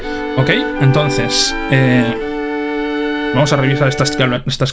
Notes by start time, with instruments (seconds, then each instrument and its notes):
0.00 cello B3, clarinet D4, violin A4, oboe F#5
0.75 violin G4, oboe G5
1.42 cello C#4, clarinet E4, violin A4
2.18 cello D4, clarinet D4, oboe F#5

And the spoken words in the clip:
¿Ok? Entonces, eh, vamos a revisar estas estas